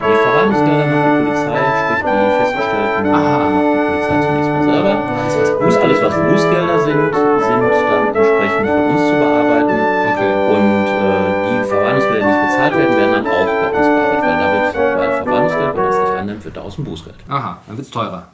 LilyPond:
<<
  \new Staff \with { instrumentName = "trumpet" } { \time 4/4 \tempo 4 = 118 cis''4 fis''2 a''4 | g''2 fis''2~ | fis''2. e''4 | d''4 cis''8 b'8 a'4 d''4 |
e''4 fis''2 a''4 | g''2. d''4 | a''4 g''4 a''8 g''8 fis''4 | g''4 fis''8 e''8 d''4 cis''4 | }
  \new Staff \with { instrumentName = "horn" } { \time 4/4 a'1 | b'4 a'2.~ | a'2 b'2 | gis'4 a'8 gis'8 a'4. gis'8 |
a'1 | b'1 | d''8 c''8 b'4 a'2 | b'4 cis''4 fis'8 gis'8 ais'4 | }
  \new Staff \with { instrumentName = "trombone" } { \time 4/4 e'4 d'2 e'4 | d'4 e'4 d'2~ | d'2. e'4~ | e'2 fis'8 e'8 d'4 |
cis'4 d'2.~ | d'2. g'4 | fis'4 g'4 e'4 d'4~ | d'4 cis'4 d'8 e'8 fis'4 | }
  \new Staff \with { instrumentName = "tuba" } { \time 4/4 a4 d4 d'4 cis'4 | b4 cis'4 d'2 | d4 d'8 cis'8 b8 a8 gis4 | e4 a4 d'8 cis'8 b4 |
a4 d'2 fis4 | g1 | d'4 e'4 cis'4 d'8 cis'8 | b4 ais4 b4 fis4 | }
>>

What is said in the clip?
Die Verwarnungsgelder macht die Polizei, sprich die festgestellten Aha. macht die Polizei zunächst mal selber. Und alles, was Bußgelder, und alles, was Bußgelder sind, sind dann entsprechend von uns zu bearbeiten. Okay. Und äh, die Verwarnungsgelder, die nicht bezahlt werden, werden dann auch bei uns bearbeitet, weil da wird, weil Verwarnungsgeld, wenn man es nicht annimmt, wird daraus ein Bußgeld. Aha, dann wird es teurer.